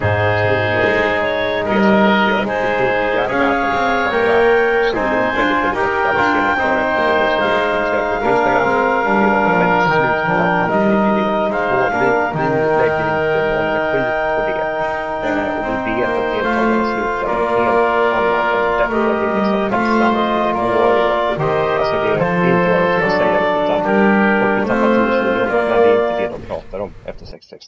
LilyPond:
<<
  \new Staff \with { instrumentName = "clarinet" } { \time 4/4 \tempo 4 = 73 c''4. cis''8 dis''4 c''4 | f''4 g''4 gis''4 g''4~ | g''4 f''2. | g''4 dis''4 f''4 g''4~ |
g''1 | f''4 d''2 dis''4 | f''8 dis''8 d''4 dis''4 c''4 | d''4 ais'4 c''4 d''4 | }
  \new Staff \with { instrumentName = "oboe" } { \time 4/4 gis'2 ais'4 gis'4 | cis''2 c''4 ais'4 | c''2 ais'2~ | ais'2 c''8 ais'4.~ |
ais'2. c''4~ | c''4 ais'2. | c''4 ais'4 c''8 ais'8 a'4~ | a'4 g'4 f'2 | }
  \new Staff \with { instrumentName = "trombone" } { \time 4/4 dis'1 | gis'4 ais'4 dis'8 f'8 g'8 f'8 | dis'2 d'8 c'8 d'4 | dis'8 d'8 dis'4. d'8 dis'4~ |
dis'1 | f'2. g'4 | f'2 g'4 f'4 | d'2 c'4 ais4 | }
  \new Staff \with { instrumentName = "double bass" } { \time 4/4 gis,4 gis4 g4 gis4 | cis'8 c'8 ais4 c'8 d'8 dis'8 d'8 | c'8 ais8 gis4 ais8 gis8 g8 f8 | dis8 f8 g4 gis8 ais8 dis4~ |
dis2 dis'8 d'8 c'8 ais8 | a4 ais2 a8 g8 | a4 ais4 dis4 f4 | fis4 g4 a4 ais4 | }
>>